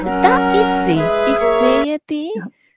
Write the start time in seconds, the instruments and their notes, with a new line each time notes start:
0.00 bassoon F#3, flute F#5
0.07 clarinet C#4, oboe A#4
0.90 bassoon G#3, clarinet G#4, oboe B4, flute E5
1.39 bassoon A#3, oboe C#5